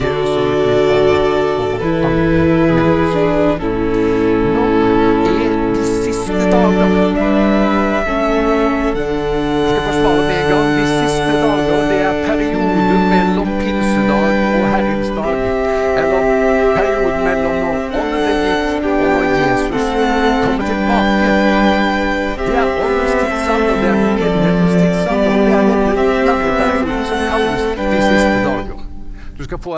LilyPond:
<<
  \new Staff \with { instrumentName = "violin" } { \time 4/4 \tempo 4 = 67 d''2 b'2 | a'2. d''4 | e''2 fis''2~ | fis''2 a''4 g''4~ |
g''4 e''2. | fis''4 g''4 fis''4 g''4~ | g''4 e''2 d''4~ | d''4 e''4 fis''4 g''4 | }
  \new Staff \with { instrumentName = "violin" } { \time 4/4 a'2. gis'4 | e'2. a'4 | b'4 a'2.~ | a'2. b'4~ |
b'4 g'2. | a'4 g'4 a'4 b'4~ | b'4 g'4 a'2 | g'2 a'4 b'4 | }
  \new Staff \with { instrumentName = "viola" } { \time 4/4 fis'2 e'4. d'8 | cis'2. d'4~ | d'4 cis'4 d'2~ | d'1~ |
d'4 c'2. | d'2 c'4 d'4~ | d'4 c'2. | b4 c'2 d'4 | }
  \new Staff \with { instrumentName = "cello" } { \time 4/4 d2 e2 | a,2. fis4 | g4 a4 d2~ | d2 fis4 g4~ |
g4 c'2.~ | c'4 b4 a4 g4~ | g4 c'8 b8 a8 g8 f4 | g4 c'8 b8 a4 g4 | }
>>